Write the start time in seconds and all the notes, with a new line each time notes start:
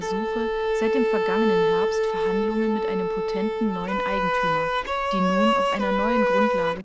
0.00 A4
3.87 B4
4.86 C#5
5.78 B4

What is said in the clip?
Suche seit dem vergangenen Herbst Verhandlungen mit einem potenten neuen Eigentümer, die nun auf einer neuen Grundlage